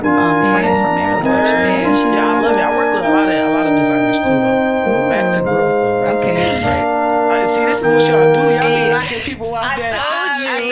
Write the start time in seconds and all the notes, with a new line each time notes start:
0.00 D4 F4 A#4 G#5
0.60 A#3 D4 A#5
1.21 C4 D#4 G#5
1.83 D4 F4
2.43 A#3 D4
3.02 D#4 G5
3.63 D4
4.21 C4 C5
4.83 A#3
5.44 G#3 F5
6.61 A#3 D4 A#4
7.81 D#3 A#3 G5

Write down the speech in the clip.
um, Yeah. friend from Maryland. Word. Actually, Yeah, she's yeah, I love it. I work with a lot of a lot of designers too, though. But back to growth, though. Back Okay. to growth, right? Uh, see, this is what y'all do. Y'all be knocking people out I there, told you.